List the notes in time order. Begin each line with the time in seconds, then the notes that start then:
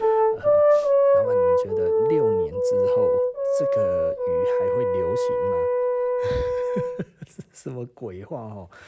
0.00 A4
0.43 D5
0.82 C#5
1.24 B4
1.68 A4
2.51 B4
3.34 C#5
4.17 B4